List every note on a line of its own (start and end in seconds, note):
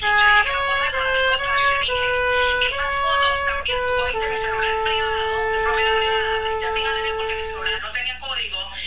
0.01 0.44 G#4
0.44 0.90 C#5
0.92 1.38 C5
1.38 1.83 C#5
1.88 2.71 B4
2.71 3.62 C#5
3.68 4.13 B4
4.13 7.79 A4